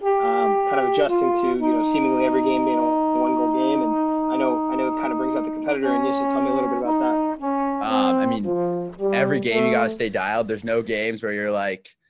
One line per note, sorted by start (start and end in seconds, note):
0.00 1.04 G4
1.04 1.56 F4
1.56 5.77 D#4
5.78 6.83 C#4
6.83 7.35 D#4
7.37 7.86 C#4
7.86 8.39 C4
8.39 8.92 F3
8.94 9.46 G3
9.46 9.99 A3